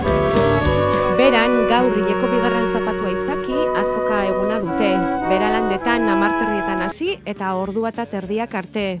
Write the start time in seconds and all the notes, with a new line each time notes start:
0.00 B3 G4 C#5 E5
0.31 A#3
0.60 B3 F#4 D5
1.16 B2 B4
1.74 F#3 A#4 C#5
3.47 B3 B4 D#5
4.62 C#4 E4 F#5
5.19 D#4 F#4
5.77 E4 G#5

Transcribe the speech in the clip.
Beran, gaur hileko bigarren zapatua izaki, azoka eguna dute. Bera landetan amarterrietan hasi eta ordu bat erdiak arte.